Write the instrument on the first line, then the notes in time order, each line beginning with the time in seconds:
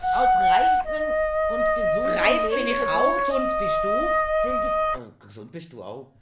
flute
0.00 F#5
0.84 D#5
2.50 C#5
3.30 D#5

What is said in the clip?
Aus reifen und gesunden Reif bin ich auch, gesund bist du. Sind die. Äh, gesund bist du auch.